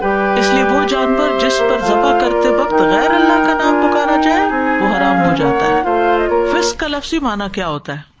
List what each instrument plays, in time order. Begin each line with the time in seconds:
0.00 bassoon G3, clarinet G4, oboe B4, flute G5
0.89 bassoon C4, oboe C5, flute E5
1.58 bassoon A#3
1.80 bassoon A3, clarinet F4, flute F5
2.21 bassoon A#3, oboe A#4, flute D5
2.67 bassoon D#3, clarinet D#4, flute G5
3.13 bassoon D#4
3.59 bassoon D4, clarinet F4, flute G#5
4.03 clarinet D#4, bassoon D#4, flute G5
4.48 bassoon C4, oboe G#4, flute G#5
4.92 clarinet C#4, bassoon C#4, flute F5
5.18 bassoon C4
5.37 bassoon A#3, oboe C#5, flute F#5
5.60 clarinet D#4
5.82 bassoon A3, clarinet F4, oboe C5, flute F5
6.17 flute D#5
6.28 bassoon A#3, oboe A#4, flute C#5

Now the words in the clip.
اس لیے وہ جانور جس پر ذبح کرتے وقت غیر اللہ کا نام پکارا جائے، وہ حرام ہو جاتا ہے۔ فس کا لفظی مانا کیا ہوتا ہے؟